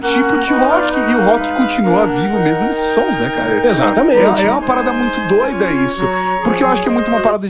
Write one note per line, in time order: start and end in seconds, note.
0.00 0.46 A#3
0.00 0.46 C#4
0.00 0.68 F#4
0.00 0.46 F#5
0.46 1.15 B3
0.46 1.81 D#4
0.46 0.69 D#5
0.68 0.91 F4
0.68 0.92 D5
0.91 1.35 F#4
0.91 1.15 D#5
1.15 1.38 A#3
1.15 2.06 F5
1.35 1.83 G#3
1.35 1.81 B4
1.81 2.29 A#3
1.81 2.27 D4
1.81 4.57 A#4
2.06 2.75 F#5
2.30 3.68 D#3
2.30 5.50 D#4
2.75 4.12 G5
3.70 4.13 D#4
4.12 4.58 G3
4.12 4.58 A#5
4.58 5.49 G#3
4.58 5.49 C5
4.58 5.96 G#5
5.49 5.95 C#4
5.49 5.94 F4
5.49 6.86 C#5
5.94 6.42 F#3
5.94 6.38 F#4
5.94 6.44 A#5
6.38 6.64 F3
6.38 7.07 G#4
6.38 6.87 G#5
6.64 6.87 F#3
6.87 7.33 G#3
6.87 7.32 C5
6.87 7.33 D#5
7.13 7.33 F#4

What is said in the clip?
tipo de rock e o rock continua vivo mesmo nesses sons, né, cara? Exatamente. É, é uma parada muito doida isso. Porque eu acho que é muito uma parada